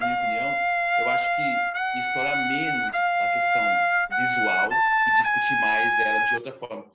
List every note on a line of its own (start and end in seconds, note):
0.00 1.74 F5
1.74 2.91 F#5
2.92 4.09 F5
4.10 4.68 F#5
4.69 5.23 A5
5.23 6.38 G#5